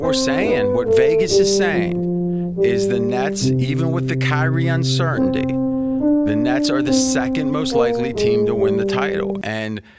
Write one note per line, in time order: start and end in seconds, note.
0.02 0.45 C4
0.46 0.85 B3
0.85 1.28 A3
1.29 1.72 G3
1.72 2.56 F3
2.56 3.41 G3
3.41 5.12 C3
5.15 6.00 C4
6.00 6.86 D4
6.87 7.71 C4
7.71 8.14 A#3
8.14 8.56 G#3
8.56 9.41 G3